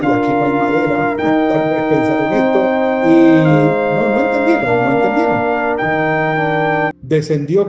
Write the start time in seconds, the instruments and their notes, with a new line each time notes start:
0.00 tuba D4, trombone F4, horn A#4, trumpet F5
1.17 tuba D#4, trombone D#4, trumpet G5
2.29 tuba C4, horn C5
3.44 tuba G#3, trumpet F5
4.62 tuba A#3, trombone D4, horn A#4
5.77 tuba D#3, trombone D#4, trumpet G5
6.36 trombone D4